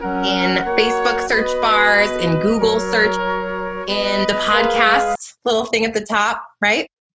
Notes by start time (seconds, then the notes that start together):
0.00 F#3 C#4 A#4 F#5
0.63 A#3 F#4 C#5
1.30 B3 B4 D#5
1.95 B2
2.57 F#3 A#4 C#5
3.86 B3 B4 D#5
4.50 A#3 G#4 F5
4.85 G#3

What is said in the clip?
In Facebook search bars, in Google search, in the podcast little thing at the top, right?